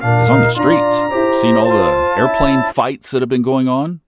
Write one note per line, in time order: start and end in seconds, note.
0.00 0.56 A#2
0.00 0.29 D4
0.00 0.56 A#4
0.00 0.55 F5
0.30 0.54 D#4
0.54 1.10 D4
0.54 1.09 F4
0.54 1.10 D5
0.54 1.64 A#5
1.10 1.67 E4
1.10 1.65 G4
1.10 2.17 C5
1.64 2.19 F4
1.64 2.20 F4
1.64 2.72 A5
2.17 2.72 C#4
2.17 2.72 E4
2.17 2.71 E5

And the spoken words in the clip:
is on the streets. Seen all the airplane fights that have been going on?